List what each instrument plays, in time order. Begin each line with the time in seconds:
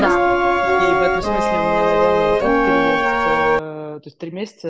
0.00 tuba C#4, saxophone F4, viola C#5, clarinet F5
0.61 saxophone F#4
1.21 tuba G#3, saxophone G#4, viola C5, clarinet D#5
2.40 tuba A#3, saxophone C#4, viola C#5, clarinet G5
3.00 saxophone A#4